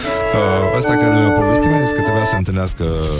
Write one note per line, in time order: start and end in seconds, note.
0.00 0.83 C#4
0.00 0.82 E4
0.00 2.40 A4
0.00 0.40 E5
0.40 0.60 F#5
0.61 0.81 E5
0.82 2.02 D4
0.82 1.40 F#5
1.40 1.60 D5
1.62 2.40 A5
2.02 2.40 C#4
2.02 2.40 E4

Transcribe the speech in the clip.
uh, ăsta care mi-a povestit mi-a zis că trebuia să se întâlnească